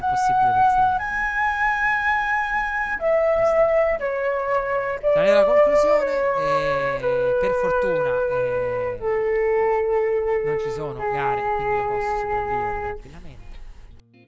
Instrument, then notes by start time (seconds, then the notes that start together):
flute
0.00 F#5
0.98 G#5
2.99 E5
3.99 C#5
5.02 D5
5.99 C#5
7.00 B4
8.99 A4
10.98 G#4